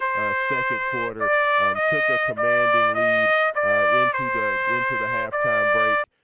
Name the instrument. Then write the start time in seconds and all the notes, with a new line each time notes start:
trumpet
0.00 C5
1.19 D5
1.74 D#5
2.36 D5
2.94 D#5
3.54 D5
4.13 C5
5.31 D5